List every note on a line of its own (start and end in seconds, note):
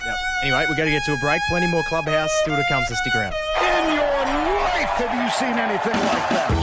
0.00 0.83 F#5
0.84 2.06 G#5
2.06 2.47 D#5
2.48 2.90 F5
2.90 3.30 F#5
3.30 4.13 D#5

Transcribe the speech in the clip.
Yep. Anyway, we got to get to a break. Plenty more clubhouse still to come, so stick around. In your life, have you seen anything like that?